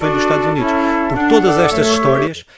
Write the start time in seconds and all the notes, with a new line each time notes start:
0.00 D4 F#4 A4 D5
0.57 C#4 E4 E5
1.13 D4 F#5
1.43 A4 D5
1.70 A3 C#5 E5
2.01 G4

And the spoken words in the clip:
vem dos Estados Unidos, porque todas estas histórias